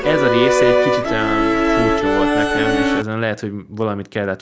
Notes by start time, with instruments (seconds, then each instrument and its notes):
0.00 cello B3, viola F#4, violin B4 D5
1.02 cello C#4, viola E4, violin A4 E5
2.01 viola D4, cello D4, violin F#5
2.53 viola C#4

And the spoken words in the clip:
Ez a része egy kicsit olyan furcsa volt nekem, és ezen lehet, hogy valamit kellett